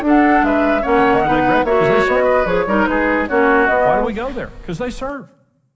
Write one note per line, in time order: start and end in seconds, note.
0.00 0.41 D4
0.00 0.81 D4
0.00 0.45 A4
0.07 0.44 F#5
0.42 0.83 G#3
0.42 0.81 B4
0.42 0.84 E5
0.81 1.26 A#3
0.81 1.22 C#4
0.81 1.22 C#5
0.81 1.65 F#5
1.24 1.64 B3
1.24 1.65 D#4
1.24 1.65 B4
1.64 2.04 A#3
1.64 2.46 F#4
1.64 2.23 C#5
1.64 2.05 E5
2.06 2.45 B3
2.06 2.46 D#5
2.23 2.64 B4
2.45 2.65 F3
2.45 2.66 G#4
2.45 2.86 C#5
2.66 2.87 G3
2.66 3.28 D#4
2.66 2.88 A#4
2.86 3.28 G#3
2.86 3.29 G#4
2.86 3.26 B4
3.27 3.68 A#3
3.27 3.68 C#4
3.27 4.10 F#4
3.27 3.66 C#5
3.66 4.09 B3
3.66 4.10 B3
3.66 4.06 D#5